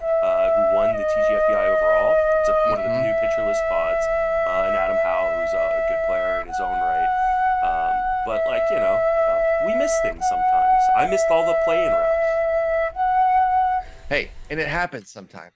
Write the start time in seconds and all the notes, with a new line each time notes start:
0.00 E5
0.92 D#5
2.76 E5
6.46 F#5
8.28 E5
10.18 F#5
11.07 E5
12.92 F#5